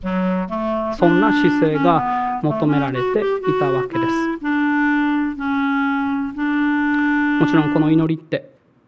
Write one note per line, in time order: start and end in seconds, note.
0.02 0.48 F#3
0.48 0.97 A3
0.98 1.71 D4
1.71 1.93 C#4
1.93 2.42 B3
2.47 2.66 A3
2.66 2.90 C#4
2.92 3.16 F#4
3.18 3.39 G4
3.39 3.88 F#4
3.89 4.38 E4
4.41 5.36 D4
5.36 6.33 C#4
6.34 8.05 D4